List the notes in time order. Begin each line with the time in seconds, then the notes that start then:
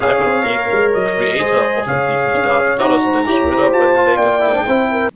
0.00 C#4 G#4 C#5 F5
0.24 C4
0.43 A#3 A#4
0.72 G#3
0.93 F#3 D#5
1.38 G#3 G#4 C5
1.86 C#3 C#5 F5
2.34 C#4
2.77 D#4 F#4 A#5
3.03 C5
3.26 E4 G4 C#5
3.51 C5
3.72 F4 A5
3.95 F4
4.15 A#3 D5 G5
4.40 E4
4.53 D4
4.66 C4 E4 C5
4.91 A#4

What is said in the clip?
einfach die Creator offensiv nicht da. Klar, du hast einen Dennis Schröder bei den Lakers, der jetzt